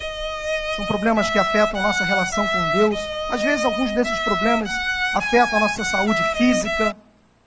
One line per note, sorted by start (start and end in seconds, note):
0.00 1.15 D#5
1.16 1.73 E5
1.74 2.31 F#5
2.31 2.89 E5
2.91 4.04 D#5
4.04 4.62 E5
4.65 5.19 F#5
5.19 5.77 G#5
5.78 6.07 F#5
6.07 6.34 E5
6.34 6.63 D#5
6.65 6.92 E5